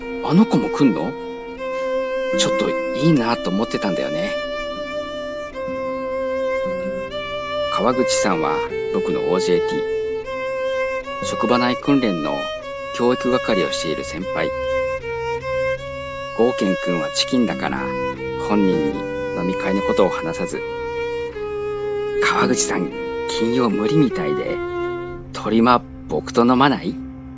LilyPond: \new Staff \with { instrumentName = "violin" } { \time 4/4 \tempo 4 = 76 ais'2 c''2 | d''2. c''4~ | c''4 d''4 c''8 ais'8 a'4~ | a'4 c''4 cis''4 dis''4 |
cis''2 c''4 ais'8 c''8 | cis''2~ cis''8 b'8 ais'4 | b'2 ais'4 gis'4~ | gis'4 ais'4 gis'8 fis'8 f'4 | }